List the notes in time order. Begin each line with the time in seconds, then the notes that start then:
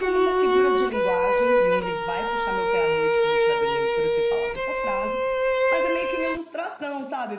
0.00 F#4
0.91 B4
1.81 A#4
4.55 C5